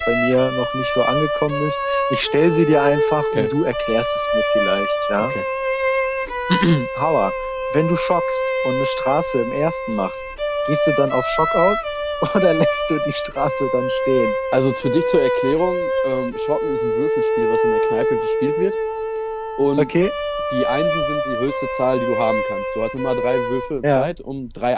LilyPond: \new Staff \with { instrumentName = "violin" } { \time 4/4 \tempo 4 = 81 e''8 d''4. cis''4 a'4~ | a'4 d''2 c''4~ | c''8 b'8 c''2.~ | c''2 d''4 e''4 |
d''2 c''2 | b'4 c''4 a'2~ | a'2. d''4~ | d''4 c''2 b'4 | }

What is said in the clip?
bei mir noch nicht so angekommen ist. Ich stelle sie dir einfach Okay. und du erklärst es mir vielleicht, ja? Okay. Hauer, wenn du schockst und eine Straße im ersten machst, gehst du dann auf Schockout oder lässt du die Straße dann stehen? Also für dich zur Erklärung, ähm, Schocken ist ein Würfelspiel, was in der Kneipe gespielt wird. Und Okay? die Einsen sind die höchste Zahl, die du haben kannst. Du hast immer drei Würfel Ja. Zeit, um drei